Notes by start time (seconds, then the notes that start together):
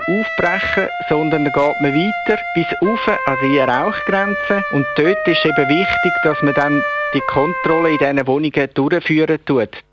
0.00 E5
0.87 F5
2.84 C5
3.72 D5
5.03 D#5
5.46 F5
6.30 D5
7.18 C5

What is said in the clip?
aufbrechen, sondern dann geht man weiter bis auf an die Rauchgrenze. Und dort ist eben wichtig, dass man dann die Kontrolle in diesen Wohnungen durchführen tut.